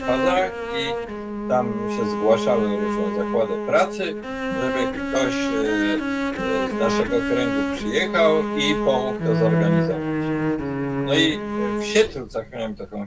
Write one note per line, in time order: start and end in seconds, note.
0.00 0.35 C4
0.39 1.07 A#3
1.07 4.23 G#3
4.23 4.93 C4
4.96 5.65 C#4
5.65 5.98 D#4
5.98 6.34 C#4
6.36 6.70 C4
6.70 7.06 G#3
7.06 7.77 C#4
7.79 9.19 G#3
9.19 9.90 E3
9.90 10.59 D#3
10.59 11.29 C#3
11.31 12.02 G#3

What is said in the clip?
fazach i tam się zgłaszały różne zakłady pracy, żeby ktoś y, y, z naszego kręgu przyjechał i pomógł to zorganizować. No i w Sietrucach miałem taką